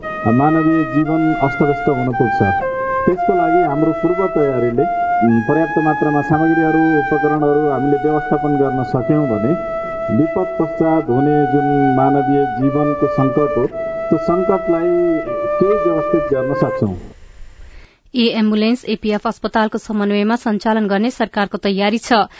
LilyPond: \new Staff \with { instrumentName = "flute" } { \time 4/4 \tempo 4 = 114 dis''2 f''2 | g''4 c''4 f''4 e''4~ | e''4 f''4 gis''2 | g''2 fis''2~ |
fis''4 e''2.~ | e''4 fis''2. | d''2 e''2~ | e''4 d''2 c''4 | }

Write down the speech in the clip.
मानवीय जीवन अस्तव्यस्त हुन पुग्छ। त्यसको लागि हाम्रो पूर्व तयारीले पर्याप्त मात्रामा सामग्रीहरू उपकरणहरू हामीले व्यवस्थापन गर्न सक्यौं भने विपद पश्चात हुने जुन मानवीय जीवनको संकट हो त्यो संकटलाई केही व्यवस्थित गर्न सक्छौं। यी एम्बुलेन्स एपीएफ अस्पतालको समन्वयमा सञ्चालन गर्ने सरकारको तयारी छ।